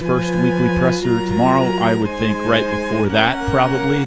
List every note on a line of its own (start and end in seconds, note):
0.00 0.98 F3
0.00 2.04 F4
0.00 1.01 B4
0.00 1.03 G#5
0.98 2.00 F#3
0.98 2.03 A#4
0.98 2.04 A#5
2.03 3.05 G#3
2.03 3.06 D#4
2.03 3.03 C5
2.03 3.06 G#5
3.03 4.05 A#3
3.03 4.05 C#4
3.03 4.05 A#4
3.03 4.05 F#5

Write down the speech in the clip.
first weekly presser tomorrow. I would think right before that, probably